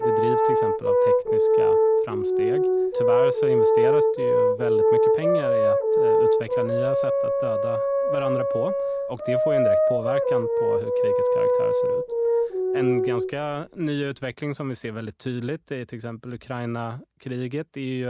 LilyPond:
\new Staff \with { instrumentName = "horn" } { \time 4/4 \tempo 4 = 144 a'2 b'4 a'4~ | a'4 fis'2 b'4 | a'2 b'4 a'4~ | a'8 d''8 cis''4 a'4. b'8 |
cis''1~ | cis''2 dis''2 | cis''8 b'8 ais'4 b'2~ | b'4 ais'4 fis'2 | }